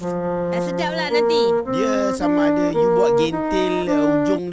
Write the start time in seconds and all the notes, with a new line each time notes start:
0.00 F3
1.09 A#3
1.64 C4
2.19 D4
2.73 A#3
3.31 D#4
3.86 D4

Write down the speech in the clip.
Tak sedap lah nanti Dia sama ada you buat gentil uh, ujung